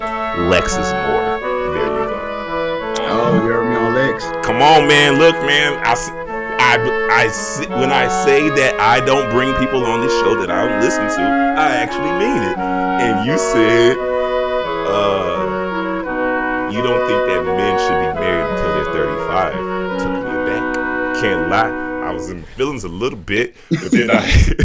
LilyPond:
<<
  \new Staff \with { instrumentName = "flute" } { \time 4/4 \tempo 4 = 86 e''4 fis''4 d''2 | cis''2 b'2~ | b'4 cis''2 fis''4 | dis''2 cis''4 dis''4 |
f''8 fis''8 gis''4 fis''4 e''4 | dis''4 cis''2 b'4 | dis''4 fis''4 e''8 dis''8 cis''4~ | cis''8 b'2.~ b'8 | }
  \new Staff \with { instrumentName = "oboe" } { \time 4/4 cis''2~ cis''8 b'16 a'16 b'4~ | b'8 a'16 gis'16 a'4 gis'2~ | gis'4 a'2 cis''4~ | cis''4 c''4 ais'4 gis'4~ |
gis'4 cis''8 b'8 ais'4 cis''4 | b'2 ais'4 fis'4 | b'4 cis''4 b'4. ais'16 gis'16 | ais'4 fis'2. | }
  \new Staff \with { instrumentName = "clarinet" } { \time 4/4 a'2 fis'4 e'4~ | e'1~ | e'2. a'4 | gis'2 f'4 dis'4 |
cis'8 dis'8 f'4 cis'4 fis'4~ | fis'4 gis'4 fis'8 e'8 dis'4 | fis'2 gis'2 | fis'8 cis'8 dis'2. | }
  \new Staff \with { instrumentName = "bassoon" } { \time 4/4 a8 gis8 fis8 a8 b8 a8 gis8 e8 | a4 a,4 e2~ | e4 a4. gis8 fis4 | gis2 ais4 c'4 |
cis'4 cis4 fis4 ais4 | b4 e4 fis4 b,4 | b4 ais4 gis8 fis8 e4 | fis4 b,2. | }
>>